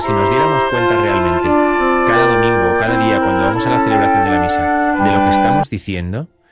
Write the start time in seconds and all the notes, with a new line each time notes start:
0.00 E4 G4 C5 A#5
0.71 F4 A5
1.06 E4
1.43 D4 D5
1.78 C4
2.11 A#3 G5
2.83 C4 E4 C5
3.20 A#4
3.54 C#4 A4 A5
3.90 G5
4.25 D4 F#5
4.94 G3 B4 G5